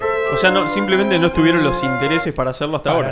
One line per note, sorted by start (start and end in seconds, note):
0.00 0.45 A3
0.00 0.21 A4
0.00 0.67 C5
0.00 0.45 E5
0.25 0.43 G4
0.43 0.88 D4
0.43 0.87 F4
0.43 0.91 F5
0.67 0.88 B4
0.87 1.33 C4
0.87 1.32 E4
0.87 2.01 C5
0.87 1.34 G5
1.34 1.79 F3
1.34 2.25 F4
1.34 1.79 G#5
1.81 2.26 C#4
1.81 2.26 F5
2.02 2.25 A#4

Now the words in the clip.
O sea, no, simplemente no estuvieron los intereses para hacerlo hasta Para ahora.